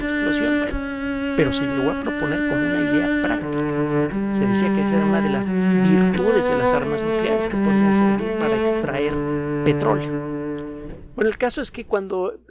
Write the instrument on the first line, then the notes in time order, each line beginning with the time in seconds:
cello
0.00 D4
0.70 C#4
2.05 D4
3.41 D3
4.11 G3
5.45 F#3
6.16 B3
6.82 A3
7.51 G3
8.19 A3
8.83 D3